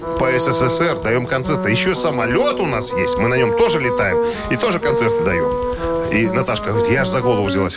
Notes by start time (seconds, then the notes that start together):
0.00 E3
1.42 F#3
1.92 B2
2.88 B3
3.35 A#3
3.81 B3
4.09 A#3
4.32 G#3
4.80 A#3
5.28 B3
5.76 E3
6.22 F#3
6.47 G#3
6.72 A#3
6.96 F#3
7.19 B3
7.41 C#4